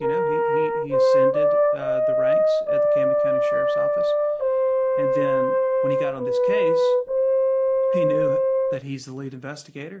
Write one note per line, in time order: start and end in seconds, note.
0.00 0.89 A#4
0.90 1.33 C5
1.33 1.77 D5
1.79 2.66 D#5
2.66 4.40 D5
4.40 6.16 C5
6.17 7.05 B4
7.07 8.82 C5